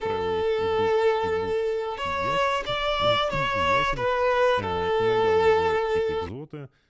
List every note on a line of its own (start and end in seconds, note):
0.00 1.97 A4
1.97 2.63 C#5
2.66 3.30 D5
3.30 3.96 C#5
3.96 4.62 B4
4.62 6.26 A4